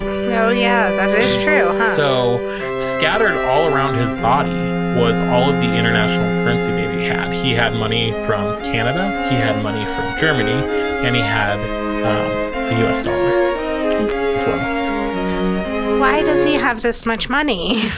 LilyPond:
<<
  \new Staff \with { instrumentName = "violin" } { \time 4/4 \tempo 4 = 115 d''1~ | d''4 e''2. | f''1~ | f''2.~ f''8 dis''8~ |
dis''8 f''2 fis''4.~ | fis''8 f''4. dis''2 | f''4 cis''4 dis''4 f''4~ | f''4 dis''2 cis''4 | }
  \new Staff \with { instrumentName = "violin" } { \time 4/4 b'1~ | b'4 c''4 g'2 | gis'1~ | gis'1~ |
gis'2~ gis'8 ais'4 gis'8~ | gis'4. ais'8 c''2~ | c''4 ais'4. gis'4. | ais'2 gis'2 | }
  \new Staff \with { instrumentName = "viola" } { \time 4/4 g'1~ | g'2 c'2~ | c'1~ | c'1~ |
c'8 cis'2. dis'8~ | dis'4 cis'4 dis'2 | c'4 f'4 dis'4 cis'4~ | cis'2 c'4 f'4 | }
  \new Staff \with { instrumentName = "cello" } { \time 4/4 g1~ | g4 c4 c'4 c4 | f1~ | f2.~ f8 gis8~ |
gis8 cis'4 c'4 ais4 c'8~ | c'8 cis'4. gis2 | a4 ais4 c'4 cis'8 c'8 | ais8 gis8 fis4 gis4 cis4 | }
>>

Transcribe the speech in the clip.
Oh yeah, that is true, huh? so scattered all around his body was all of the international currency that he had. He had money from canada he had money from germany and he had um, the us dollar as well why does he have this much money?